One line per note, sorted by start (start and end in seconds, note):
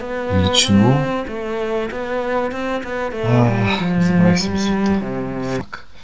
0.00 0.62 B3
0.62 1.25 C4
1.27 1.89 A3
1.91 2.51 B3
2.51 2.82 C4
2.83 3.12 B3
3.12 3.43 A3
3.47 3.78 G3
3.79 4.40 F3
4.40 5.01 G3
5.01 5.61 C3